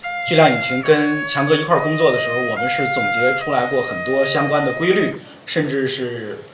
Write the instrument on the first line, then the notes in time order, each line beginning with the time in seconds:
trumpet
0.03 F5
0.83 C#5
1.73 D#5
2.56 F5
3.41 D#5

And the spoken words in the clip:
巨量引擎跟强哥一块儿工作的时候，我们是总结出来过很多相关的规律，甚至是